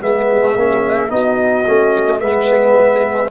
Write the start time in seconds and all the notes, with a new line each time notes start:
0.00 G#3 B3 G#4 E5
0.55 A#3 C#4
1.09 B3 D#4 F#4 D#5
1.66 A3 C#4
2.20 G#3 B3 B4 E5